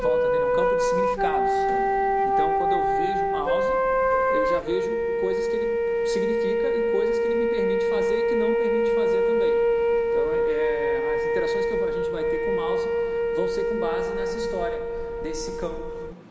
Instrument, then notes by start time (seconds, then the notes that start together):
flute
0.00 B4
1.16 G4
3.46 C5
4.64 A#4